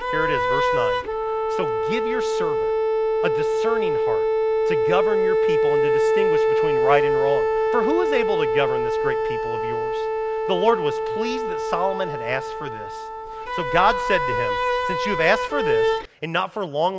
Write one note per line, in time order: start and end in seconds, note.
0.00 1.03 B4
1.06 13.45 A4
13.45 15.49 B4
15.49 16.01 A4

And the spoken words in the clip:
Here it is, verse 9. So give your servant a discerning heart to govern your people and to distinguish between right and wrong. For who is able to govern this great people of yours? The Lord was pleased that Solomon had asked for this. So God said to him, Since you have asked for this, and not for long